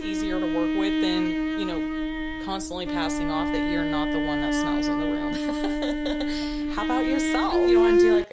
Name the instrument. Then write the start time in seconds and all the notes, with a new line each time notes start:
viola
0.00 D#4
2.84 D4
6.77 D#4
7.51 F4